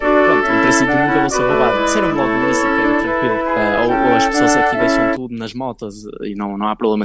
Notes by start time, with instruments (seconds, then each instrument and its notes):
0.00 bassoon D4, clarinet F#4, oboe A4, flute D5
0.42 bassoon C#4, clarinet E4, flute E5
0.86 bassoon D4, clarinet D4, flute F#5
1.06 bassoon C#4, clarinet E4
1.29 bassoon B3, clarinet F#4, oboe B4, flute D5
1.47 bassoon A3
1.73 bassoon G#3, clarinet E4
2.14 bassoon A3, oboe A4, flute C#5
2.39 bassoon B3
2.62 bassoon C#4
2.81 bassoon D4
3.04 bassoon E4, flute B4
3.45 oboe G#4
3.87 bassoon C#4, oboe A4, flute G5
4.31 clarinet D4, bassoon D4, flute F#5
4.73 bassoon C#4, clarinet E4, flute E5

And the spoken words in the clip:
pronto, em princípio nunca vou ser roubado. Disseram-me logo no início que era tranquilo. Ah, ou, ou as pessoas aqui deixam tudo nas motas e não, não há problema